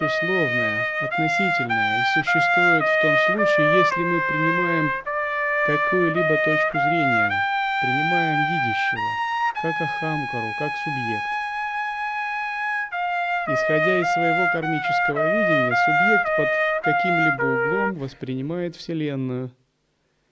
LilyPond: \new Staff \with { instrumentName = "trumpet" } { \time 4/4 \tempo 4 = 107 dis''2 f''4 g''4 | f''4 dis''4 d''4 c''4~ | c''4 d''2 dis''4 | f''4 g''2. |
ais''4 gis''2.~ | gis''2. f''4 | dis''4 f''4 fis''8 f''8 dis''4 | f''4 dis''4 f''4 ais'4 | }